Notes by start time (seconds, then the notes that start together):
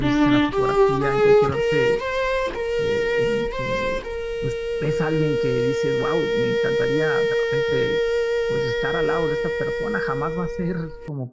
0.01 D4
0.52 G4
1.01 G#4
1.53 A#4
2.00 C5
2.54 A#4
3.52 C5
4.04 A#4